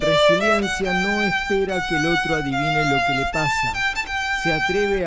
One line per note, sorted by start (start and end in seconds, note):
0.00 0.40 D5
0.40 0.61 E5
0.61 0.82 F#5
0.84 1.68 G5
1.68 2.51 F#5
2.51 3.32 F5
3.32 3.74 A5
3.74 3.95 G5
3.95 4.05 A5
4.06 5.00 G5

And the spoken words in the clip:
resiliencia no espera que el otro adivine lo que le pasa se atreve